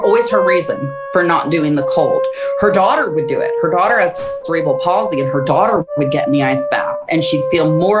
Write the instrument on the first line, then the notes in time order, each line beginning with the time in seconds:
horn
0.00 A#4
0.29 C5
0.59 C#5
1.77 C5
2.34 C#5
2.95 A#4
3.83 C5
4.11 C#5
4.41 C5
5.87 D5
7.07 C5